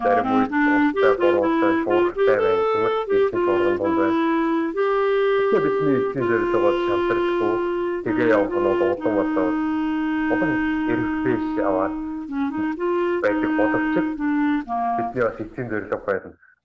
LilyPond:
\new Staff \with { instrumentName = "clarinet" } { \time 4/4 \tempo 4 = 127 ais8 c'8 d'4 g'8 f'8 e'4 | f'8 g'8 a'4. g'8 f'4 | e'2 g'2~ | g'4 f'2.~ |
f'4 dis'4 f'4 dis'4~ | dis'1~ | dis'2 cis'8 dis'8 f'4 | dis'2 d'4 ais4 | }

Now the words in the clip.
Зарим үед устай, буруутай, шуурхтай байна тийм ээ. Хийсэн шуурган дунд байна. Тэгэхээр бидний эцсийн зорилго бол шантардаг уу. Тэгээ явах нь бол улам одоо улам рефреш аваад байдаг боловч бидний бас эцсийн зорилго байна.